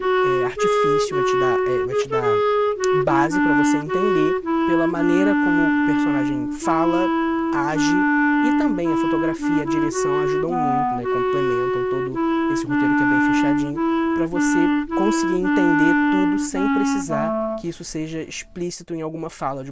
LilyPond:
\new Staff \with { instrumentName = "clarinet" } { \time 4/4 \tempo 4 = 109 fis'4 gis'4 fis'4. gis'16 a'16 | gis'4 fis'8 e'8 d'4 fis'4 | e'4 d'2. | e'2 d'2 |
e'4 d'8 e'8 fis'4 b4 | fis'2 e'4 d'4~ | d'4 e'4 d'4 e'4 | d'2 cis'4 a4 | }